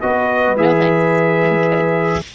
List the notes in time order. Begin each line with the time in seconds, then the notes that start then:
0.00 B3 F#4 B4 D#5
0.55 E3 G#4 E5